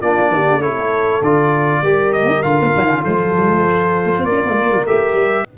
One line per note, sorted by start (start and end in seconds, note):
0.00 0.58 A#3
0.00 0.61 D4
0.00 0.30 F4
0.00 0.61 D5
0.33 0.59 G4
0.58 1.19 A3
0.58 1.21 E4
0.58 1.80 A4
0.58 1.22 C#5
1.21 1.81 D3
1.21 1.84 F4
1.21 2.12 D5
1.81 2.42 G3
1.81 2.43 G4
1.81 3.01 A#4
2.12 2.42 D#5
2.42 2.74 D3
2.42 4.86 F4
2.42 3.03 F5
2.74 3.05 D#3
3.01 4.24 F3
3.01 4.22 A4
3.01 4.24 C5
4.24 4.84 A#3
4.24 5.45 A#4
4.24 4.85 D5
4.84 5.13 A3
4.84 5.45 G4
4.84 5.45 E5
5.13 5.43 G3